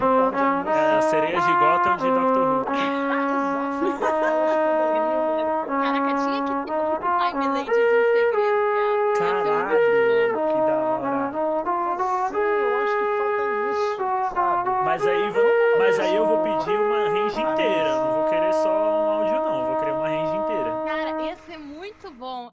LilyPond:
\new Staff \with { instrumentName = "trombone" } { \time 4/4 \tempo 4 = 90 c'8 cis'8 dis'4 f'4 c'4 | cis'2 dis'2~ | dis'8 cis'4. dis'8 f'8 cis'8 ais'8~ | ais'8 gis'2 ais'4 dis'8~ |
dis'8 cis'8 dis'8 f'8 fis'8 gis'4.~ | gis'4 fis'8 f'8 fis'8 gis'8 ais'4 | dis'4 gis'4 dis'2~ | dis'1 | }